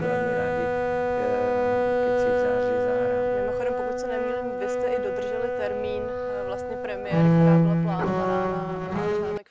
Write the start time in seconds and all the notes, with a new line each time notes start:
0.00 B3
7.11 E3
8.04 F#3
8.94 G#3